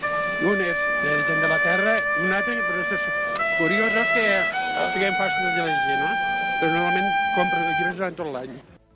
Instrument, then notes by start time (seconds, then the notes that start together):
trumpet
0.02 D5
3.38 E5
4.52 F#5
5.66 G5